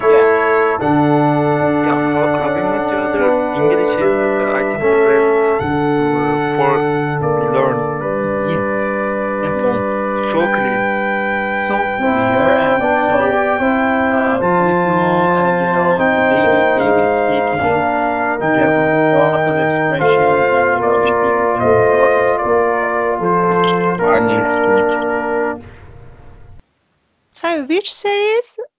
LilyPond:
<<
  \new Staff \with { instrumentName = "trumpet" } { \time 4/4 \tempo 4 = 75 cis''4 fis''2.~ | fis''4 e''2 fis''4~ | fis''4 d''2.~ | d''4 g''2.~ |
g''2 a''2 | g''4 f''2 g''4~ | g''4 f''4 d''4 dis''4 | d''4 c''4 ais'2 | }
  \new Staff \with { instrumentName = "horn" } { \time 4/4 a'1 | b'2 a'2~ | a'2 b'2~ | b'2. c''4 |
d''4 c''2.~ | c''2 ais'2~ | ais'4 c''4 ais'4 c''4 | ais'4 a'4 ais'2 | }
  \new Staff \with { instrumentName = "trombone" } { \time 4/4 e'4 d'2.~ | d'2 cis'4 d'4~ | d'1~ | d'2. e'4 |
d'8 g'8 e'4 f'2 | dis'2 d'4 dis'4~ | dis'4 f'2.~ | f'2 d'2 | }
  \new Staff \with { instrumentName = "tuba" } { \time 4/4 a4 d4 d'4 cis'4 | b8 a8 g4 a4 d4~ | d4 ais4 g2~ | g2. c'4 |
b4 c'4 f2 | c'8 ais8 gis4 ais4 dis4~ | dis4 a4 ais4 a4 | ais4 f4 ais2 | }
>>